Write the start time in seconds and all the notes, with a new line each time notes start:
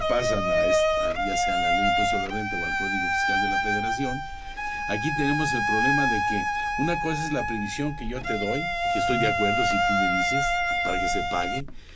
0.00 D#5
1.15 F5
2.29 G5
4.55 G#5
8.23 F5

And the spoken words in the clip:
pasan a, esta, ya sea a la ley de impuesto sobre la renta o al Código Fiscal de la Federación, aquí tenemos el problema de que una cosa es la previsión que yo te doy, que estoy de acuerdo si tú me dices, para que se pague,